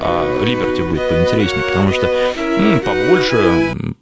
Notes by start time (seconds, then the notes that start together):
0.00 B2 D#4 F#4 B4
0.93 B3 F#4 B4 D#5
1.38 A#3 C#5 F#5
1.87 B3 B4 D#5
2.35 C#4 E4 A#4 E5
2.81 D#4 F#4 B4 F#5
3.28 E4 G#5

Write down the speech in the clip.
а Либерти будет поинтереснее, потому что ну, побольше,